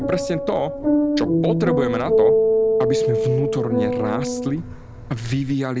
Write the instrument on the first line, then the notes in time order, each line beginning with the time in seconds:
tuba
0.00 C#4
0.83 D4
1.26 E3
1.64 B3
2.06 A3
3.69 B3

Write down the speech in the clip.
presne to, čo potrebujeme na to, aby sme vnútorne rástli a vyvíjali